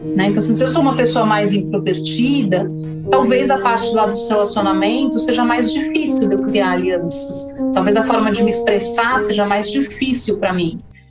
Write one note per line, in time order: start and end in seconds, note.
0.00 3.04 D#3
3.05 3.79 G3
3.79 4.55 A#3
4.58 6.07 D#4
6.07 6.83 C4
6.83 7.57 C#4
7.57 8.33 C4
8.35 9.11 A#3
9.13 9.89 G#3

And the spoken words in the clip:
Né? Então, assim, se eu sou uma pessoa mais introvertida, talvez a parte lá dos relacionamentos seja mais difícil de eu criar alianças. Talvez a forma de me expressar seja mais difícil para mim.